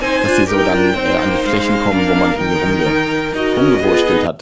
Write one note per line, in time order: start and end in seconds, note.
0.00 0.24 C4
0.00 0.25 D#4
0.00 0.45 C5
0.00 0.47 G#5
0.24 0.46 D4
0.24 0.46 F4
0.45 0.70 D#4
0.45 0.70 G4
0.45 0.93 A#4
0.45 1.43 G5
0.72 0.94 D4
0.72 0.95 F4
0.94 1.18 C4
0.94 1.91 D#4
0.94 1.90 C5
1.20 1.43 A#3
1.44 1.93 G#3
1.44 2.38 F5
1.90 2.39 A#3
1.90 2.36 D4
1.90 3.80 A#4
2.36 3.32 D#3
2.36 3.31 D#4
2.36 3.34 G5
3.32 3.56 D#4
3.32 3.82 F#4
3.32 4.27 D#5
3.56 3.79 C#4
3.79 4.27 B3
3.79 4.07 F4
3.79 4.27 G#4
4.07 4.27 D#4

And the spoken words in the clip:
dass sie so dann äh, an die Flächen kommen, wo man irgendwie rumge rumgewurstelt hat.